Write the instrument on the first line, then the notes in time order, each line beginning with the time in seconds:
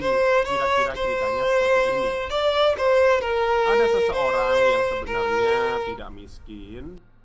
violin
0.00 C5
0.45 C#5
0.95 C5
2.29 D5
2.77 C5
3.21 A#4
4.12 C5
5.06 A#4